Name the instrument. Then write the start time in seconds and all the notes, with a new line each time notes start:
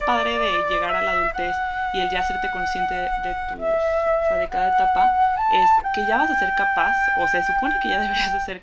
flute
0.00 D5
0.88 E5
1.33 F#5
3.58 E5
4.48 F#5
5.36 A5
5.82 G5